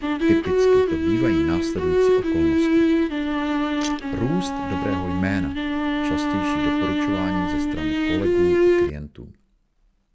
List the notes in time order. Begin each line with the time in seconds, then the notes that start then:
0.02 D4
0.19 E4
0.44 F#4
0.87 E4
1.78 F#4
2.23 E4
3.10 D4
4.01 C#4
5.55 D4
7.77 D#4
8.22 F4